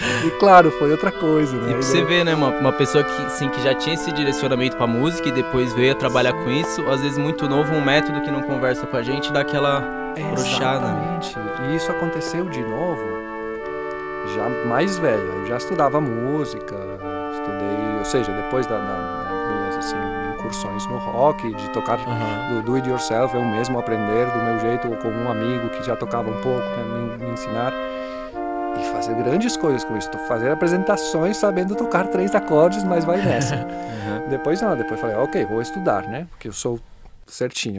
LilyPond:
<<
  \new Staff \with { instrumentName = "flute" } { \time 4/4 \tempo 4 = 53 d''4 e''4 fis''2 | e''4 c''4 b'4 a'4~ | a'4 g'4 b'4 cis''4 | d''2. fis''4~ |
fis''4 g''4 ais''4 a''4 | g''4 f''4 dis''4 d''4 | dis''4 f''4 g''2 | f''2 g''2 | }
  \new Staff \with { instrumentName = "oboe" } { \time 4/4 b'4. cis''8 d''4. c''8 | b'4. a'4 g'4 fis'16 e'16 | fis'4 d'4 g'4 a'4~ | a'2. d''4~ |
d''2. dis''8 f''8 | ais'8 c''8 d''4 c''4 b'4 | c''4 ais'2.~ | ais'1 | }
  \new Staff \with { instrumentName = "clarinet" } { \time 4/4 fis'4 g'4 a'4 d'4 | e'2 d'2~ | d'8 c'8 b4 e'2 | fis'2. a'4~ |
a'4 d'4 g'2~ | g'1~ | g'4 f'4 dis'2 | d'2 dis'2 | }
  \new Staff \with { instrumentName = "bassoon" } { \time 4/4 b4 gis8 e8 d'8 c'8 b8 a8 | gis8 e8 a4 b8 c'8 d'4 | d4 g8 fis8 e4 a4 | d2. d'4~ |
d'8 c'8 ais8 a8 g4 c'8 d'8 | dis'4 b4 c'4 g4 | c'4 d'4 dis'4 dis4 | ais8 gis8 g8 f8 dis2 | }
>>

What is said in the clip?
E claro, foi outra coisa, né? E pra você ver, né, uma, uma pessoa que, sim, que já tinha esse direcionamento para música e depois veio a trabalhar sim. com isso, às vezes muito novo, um método que não conversa com a gente, dá aquela é, Exatamente. E isso aconteceu de novo já mais velho. Eu já estudava música, estudei, ou seja, depois da, da, das minhas assim incursões no rock, de tocar uhum. do do it yourself, eu mesmo aprender do meu jeito com um amigo que já tocava um pouco para me, me ensinar e fazer grandes coisas com isso. Fazer apresentações sabendo tocar três acordes, mas vai nessa. uhum. Depois não, depois falei, ok, vou estudar, né? Porque eu sou certinho.